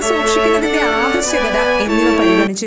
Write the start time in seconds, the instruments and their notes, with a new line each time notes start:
0.00 cello A3, viola A4, violin C#5 E5
0.61 cello D4, violin D5 F#5
0.93 cello C#4
1.23 cello B3, viola B4, violin G#5
1.86 cello A3, viola E4, violin C#5 A5
2.20 violin G5